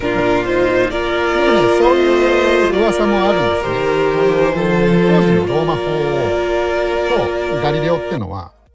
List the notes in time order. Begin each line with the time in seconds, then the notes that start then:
0.00 A#2 D4 F4 A#4
0.45 D#4 C5
0.90 A#3 F4 A#4 D5
1.80 A3 C5 D#5
2.72 A#3 A#4 D5
3.62 D#3 G4 C5
4.54 F3 F4 A4
5.44 A#3 A#4 D5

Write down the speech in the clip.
でもね、そういう噂もあるんですね。あのー当時のローマ法王とガリレオってのは